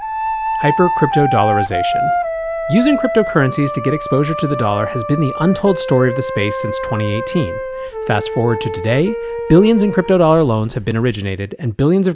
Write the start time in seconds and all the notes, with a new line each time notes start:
0.00 A5
1.11 G5
1.70 F5
2.23 E5
3.37 D5
5.65 C5
7.91 A4
9.03 A#4